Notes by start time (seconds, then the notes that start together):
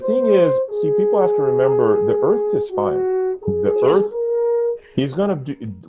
0.00 C5
0.68 G#4
2.69 F#4
3.41 G#4
4.11 A#4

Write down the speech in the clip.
thing is, see, people have to remember the Earth is fine. The yes. Earth is going to do,